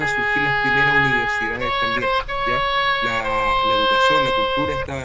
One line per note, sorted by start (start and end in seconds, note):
0.00 1.60 G#4
1.60 2.00 C#5
2.01 2.21 C5
2.27 3.23 C#5
3.23 4.85 C5